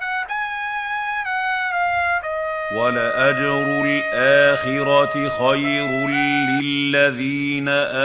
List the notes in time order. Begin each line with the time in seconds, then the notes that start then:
0.00 F#5
0.28 G#5
1.25 F#5
1.72 F5
2.22 D#5
5.63 E5
6.12 F#5